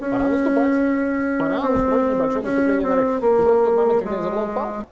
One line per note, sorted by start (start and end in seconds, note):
0.00 1.61 C#4
1.61 2.42 C4
2.43 2.82 C#4
2.82 3.20 C4
3.20 4.01 A#3
4.04 4.84 G#3